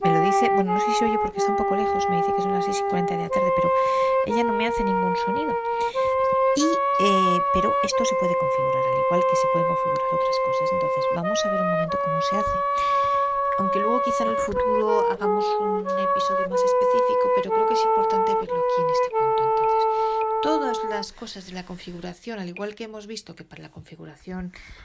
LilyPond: \new Staff \with { instrumentName = "saxophone" } { \time 4/4 \tempo 4 = 91 g'4 gis'4 g'2~ | g'4 c''4. ais'4.~ | ais'4 c''4 cis''2 | c''1~ |
c''4 dis''4 cis''2~ | cis''2 b'8 ais'8 gis'4 | cis''4 b'4. a'4. | b'4 a'2. | }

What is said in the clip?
Me lo dice, bueno, no sé si se oye porque está un poco lejos, me dice que son las 6 y 40 de la tarde, pero ella no me hace ningún sonido. Y, eh, pero esto se puede configurar, al igual que se pueden configurar otras cosas. Entonces, vamos a ver un momento cómo se hace aunque luego quizá en el futuro hagamos un episodio más específico, pero creo que es importante verlo aquí en este punto. Entonces, todas las cosas de la configuración, al igual que hemos visto que para la configuración,